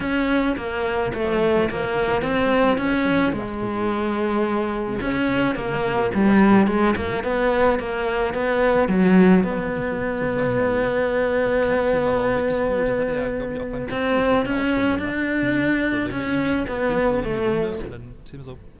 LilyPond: \new Staff \with { instrumentName = "cello" } { \time 4/4 \tempo 4 = 108 cis'4 ais4 a4 ais4 | c'4 cis'4 gis2~ | gis4 cis'4 ais4 g4 | gis8 ais8 b4 ais4 b4 |
fis4 b2.~ | b1~ | b4 c'4 cis'4 d'4~ | d'4 cis'4 b4 a4 | }